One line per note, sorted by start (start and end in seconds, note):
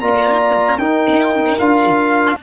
0.00 0.77 A#3
0.00 0.79 F4
0.00 0.78 D5
0.00 0.78 A#5
0.77 1.56 D#4
0.77 1.59 D#4
0.77 2.36 A#4
0.77 1.57 G5
1.59 2.36 D4
1.59 2.36 F4
1.59 2.36 F5